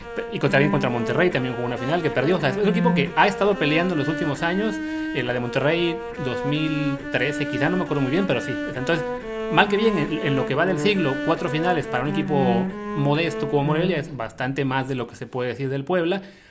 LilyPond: \new Staff \with { instrumentName = "cello" } { \time 4/4 \tempo 4 = 137 ais4 g4 a4 ais4 | c'8 ais8 a8 g8 f4 ais4 | c'4 d'4 dis'2 | ais2 b4 cis'4 |
d'2 cis'4 d'4 | b4 a4 gis4 a4 | d4 d'4 b4 a8 g8 | fis4 gis4 a4 e4 | }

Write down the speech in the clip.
y también contra Monterrey también jugó una final que perdió, o sea, es un equipo que ha estado peleando en los últimos años, en la de Monterrey 2013, quizá no me acuerdo muy bien, pero sí, entonces... Mal que bien, en, lo que va del siglo, cuatro finales para un equipo modesto como Morelia es bastante más de lo que se puede decir del Puebla.